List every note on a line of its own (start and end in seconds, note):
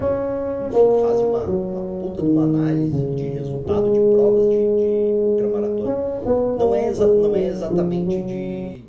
0.00 0.73 C#4
0.73 1.46 A#3
1.46 2.18 F#3
2.18 2.91 D#3
2.91 3.64 C#3
3.68 5.84 G#3
5.84 6.21 C#4
6.25 6.58 B3
6.58 6.94 A#3
6.97 7.32 G#3
7.32 7.69 F#3
7.70 8.05 F3
8.05 8.75 F#3